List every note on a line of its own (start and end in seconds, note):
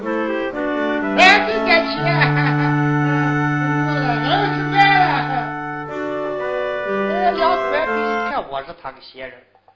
0.00 0.49 A3
0.00 0.50 E4
0.00 0.28 A4
0.00 0.52 C5
0.28 0.52 G4
0.51 0.75 B3
0.51 1.48 D4
0.51 1.02 F#4
0.51 1.01 D5
0.75 0.99 A3
0.99 1.48 G3
0.99 1.48 B4
0.99 1.96 E5
1.48 1.97 A3
1.48 1.98 C#4
1.48 6.36 A4
1.96 5.87 D3
1.96 5.88 D4
1.96 5.86 F#5
5.88 6.37 D4
5.88 6.84 F#4
5.88 7.33 D5
6.37 6.85 B3
6.37 7.37 B4
6.84 7.34 G3
6.84 7.82 G4
7.33 7.58 C4
7.33 8.31 C5
7.33 7.81 E5
7.60 7.84 B3
7.84 8.31 A3
7.84 8.31 A4
7.84 8.31 F5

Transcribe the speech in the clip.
哎，这点钱，嗯，弄了，俺要吃饭了。哎，两官兵一看我是他个闲人，